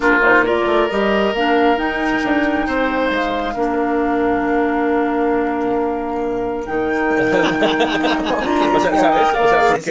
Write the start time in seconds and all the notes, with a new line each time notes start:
0.00 A#3 D4 F4 A#4
0.22 D#4 C5
0.44 F4 A#4 D5
0.66 A3
0.90 G3 G4 D#5
1.33 A#3 D4 F5
1.76 D#4 G5
2.23 D4
2.67 C4 C5
3.10 G#3 F5
3.54 A#3 D4 A#4
6.65 D#3 D#4 G5
7.97 D#4
8.24 G#5
8.42 D4 F4 A#5
8.87 D#4 G5
9.10 A#4 D#5
9.34 A#3 D5 F5
9.56 G#4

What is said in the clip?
se va a ofender. Exacto. ¿Sí sabes cómo se le llama eso que hiciste? No. Empatía. Ah, ok, mira. o sea, ¿sabes? O sea, porque